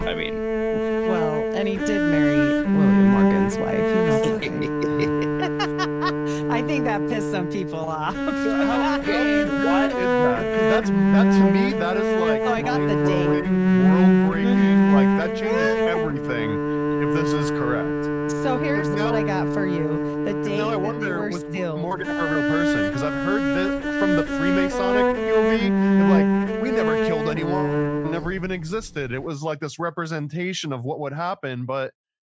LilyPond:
\new Staff \with { instrumentName = "cello" } { \time 4/4 \tempo 4 = 68 a2 d'4 g4 | a4 d2.~ | d4~ d16 cis'4 d'8 cis'8 b8 a16~ | a16 g4 a4 d4 fis8.~ |
fis16 g4 a4 d4.~ d16~ | d1~ | d4 d'4 cis'4 d'8 cis'8 | b8 a8 g4 a4 d4 | }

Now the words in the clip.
I mean, Well, and he did marry William Morgan's wife. You know that, right? I think that pissed some people off. So how, how I mean, why- is that? Because that's that to me. That is like Oh, I got the date. mind-blowing, world breaking. like that changes everything. If this is correct, so here's now- what I got for you: The date now I wonder were was sealed. Morgan ever a real person? Because I've heard that from the Freemasonic POV. And like we never killed anyone. Never even existed. It was like this representation of what would happen, but